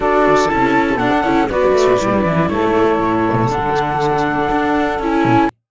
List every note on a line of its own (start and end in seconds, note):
0.00 0.50 D4
0.00 0.48 F#4
0.00 1.49 A4
0.00 0.49 D5
0.48 0.99 C#4
0.48 0.98 E4
0.48 0.97 A5
0.97 1.24 D4
0.97 1.23 D4
0.97 1.47 F#5
1.23 1.49 C#4
1.23 1.48 E4
1.49 1.72 B3
1.49 1.98 F#4
1.49 2.50 B4
1.49 2.49 D5
1.72 1.97 A3
1.98 2.25 G3
1.98 3.48 E4
2.25 2.49 E3
2.49 2.99 A3
2.49 5.49 A4
2.49 3.49 C#5
2.99 3.48 A2
3.48 4.48 D3
3.48 5.00 D4
3.48 5.01 F#5
4.50 4.99 D4
4.99 5.49 C#4
4.99 5.49 E4
4.99 5.49 G#5